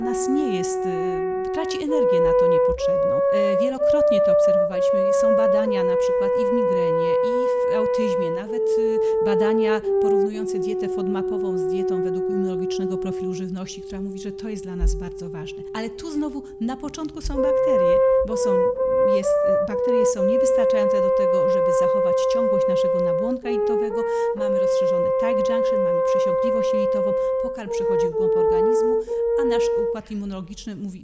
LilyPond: \new Staff \with { instrumentName = "horn" } { \time 4/4 \tempo 4 = 64 fis'2 b'4 cis''4 | d''4 cis''4 b'2~ | b'4 a'4. g'8 fis'4~ | fis'2~ fis'8 g'4.~ |
g'2~ g'8 c''4 b'8 | c''8 d''8 b'8 c''2~ c''8~ | c''4 gis'8 ais'8 c''2~ | c''4. ais'8 a'4 ais'4 | }